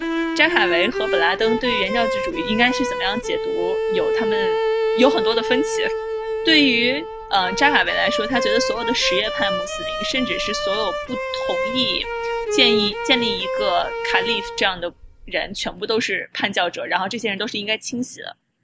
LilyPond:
\new Staff \with { instrumentName = "violin" } { \time 4/4 \tempo 4 = 130 e'4 f'4 g'4 a'8 b'8 | c''4 b'2 a'4~ | a'1~ | a'1 |
ais'4 d''4 c''4 ais'8 c''8 | d''4 dis''4 d''2 | c''2 ais'4 gis'4 | ais'4 c''4 ais'2 | }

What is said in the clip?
扎卡维和本拉登对于原教旨主义应该是怎么样解读，有他们有很多的分歧。对于嗯，扎卡维来说，他觉得所有的什叶派穆斯林，甚至是所有不同意建议建立一个卡利夫这样的人，全部都是叛教者，然后这些人都是应该清洗的。